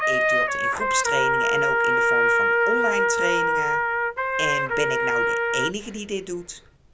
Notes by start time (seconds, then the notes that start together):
0.00 D#5
0.47 C#5
0.79 C5
1.04 A#4
4.16 C5
4.70 A#4